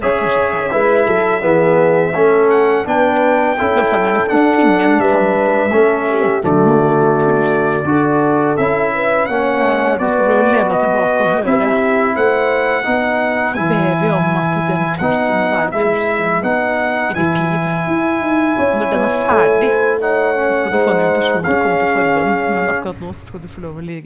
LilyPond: <<
  \new Staff \with { instrumentName = "trumpet" } { \time 4/4 \tempo 4 = 84 e''2.~ e''8 fis''8 | g''2 fis''4 e''4~ | e''4 d''2. | e''4 fis''4 d''4 dis''4 |
e''4 fis''2 gis''4~ | gis''4 fis''4 e''4 fis''4 | gis''1 | fis''2 f''2 | }
  \new Staff \with { instrumentName = "horn" } { \time 4/4 cis''4 b'8 a'8 gis'4 a'4 | b'4 a'2 b'4 | a'8 g'8 fis'2 a'4~ | a'8 b'8 cis''4 b'2 |
g'4 c''4 b'2~ | b'1~ | b'2 cis''4. c''8 | cis''4 c''4 gis'2 | }
  \new Staff \with { instrumentName = "trombone" } { \time 4/4 gis'4 e'4 b4 cis'4 | d'4 e'4 d'2 | cis'4 a2 fis'4 | e'4 cis'4 fis'2 |
e'2 dis'4 e'4~ | e'4 dis'4 e'4 dis'4 | e'1 | dis'8 cis'8 dis'4 cis'2 | }
  \new Staff \with { instrumentName = "tuba" } { \time 4/4 cis'4 gis8 fis8 e4 a4 | b4 cis'4 d'4 g4 | a4 d2 d'4 | cis'4 ais4 b2 |
c'4 a4 b4 e4~ | e4 b4 gis4 b4 | e4 e'8 dis'8 cis'8 b8 a4~ | a4 gis4 cis'2 | }
>>